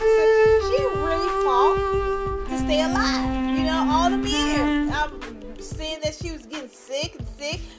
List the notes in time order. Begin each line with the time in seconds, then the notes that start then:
0.00 A4
0.60 G4
2.47 C4
4.30 D4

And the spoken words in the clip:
So she really fought to stay alive, you know, all them years. I'm seeing that she was getting sick and sick,